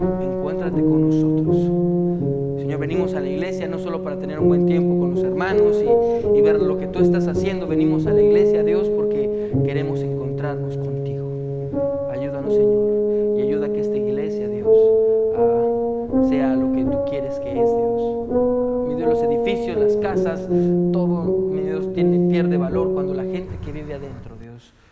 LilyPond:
\new Staff \with { instrumentName = "tuba" } { \time 4/4 \tempo 4 = 82 fis4 dis4 f4 cis4 | fis2 f4 fis8 gis8 | ais8 gis8 fis8 f8 fis8 dis8 gis4~ | gis4 cis2. |
cis'4 gis2. | a4 ais4 c'4 cis'4 | ais4 b4 ais4 gis8 fis8 | f4 fis4 f4 fis4 | }